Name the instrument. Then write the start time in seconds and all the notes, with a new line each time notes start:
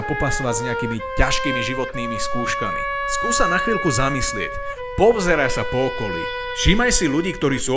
oboe
0.00 G#4
0.46 A#4
0.98 C5
1.92 C#5
4.76 B4